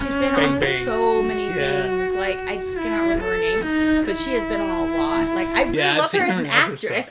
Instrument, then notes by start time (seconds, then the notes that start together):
cello
0.00 C#4
0.64 F#4
2.76 E4
3.20 A4
3.61 D#4
4.05 E4